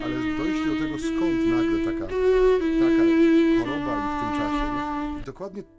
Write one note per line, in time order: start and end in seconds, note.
0.00 1.02 D#4
1.02 2.06 E4
2.10 2.60 F#4
2.60 3.64 E4
3.65 5.21 D4